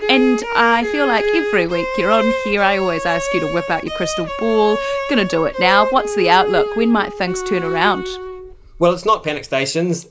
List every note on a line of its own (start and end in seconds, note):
0.00 0.42 G#4
0.42 0.81 A#4
0.81 1.67 G#4
1.70 2.55 C5
2.57 3.85 C#5
3.86 4.26 D#5
4.26 5.53 C#5
5.53 5.95 C5
5.95 7.23 G#4
7.23 8.51 F#4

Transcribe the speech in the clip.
And I feel like every week you're on here, I always ask you to whip out your crystal ball. Gonna do it now. What's the outlook? When might things turn around? Well, it's not panic stations.